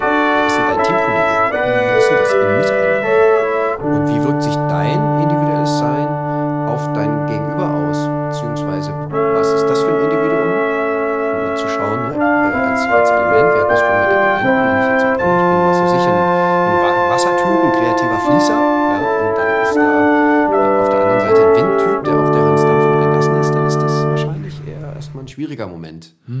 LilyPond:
<<
  \new Staff \with { instrumentName = "trumpet" } { \time 4/4 \tempo 4 = 79 d''4 e''4 fis''4 e''4~ | e''4 fis''2.~ | fis''1 | e''1 |
f''2 g''2 | a''1~ | a''4. g''8 fis''4 e''4~ | e''4 d''2. | }
  \new Staff \with { instrumentName = "horn" } { \time 4/4 a'2 d''2 | cis''4 a'2.~ | a'1~ | a'1~ |
a'4 d''2 c''4~ | c''1 | d''4 a'2 b'4 | a'8 g'8 fis'2. | }
  \new Staff \with { instrumentName = "trombone" } { \time 4/4 fis'4 e'4 b'2 | a'8 e'8 d'2.~ | d'1 | cis'1 |
d'8 e'8 f'2 e'4 | f'1~ | f'4 e'4 d'2 | cis'4 a2. | }
  \new Staff \with { instrumentName = "tuba" } { \time 4/4 d'4 cis'4 b8 a8 g4 | a4 d2.~ | d1 | a1 |
d'8 c'8 ais8 a8 ais8 g8 c'4 | f2 f'4 e'4 | d'4 cis'4 d'4 g4 | a4 d2. | }
>>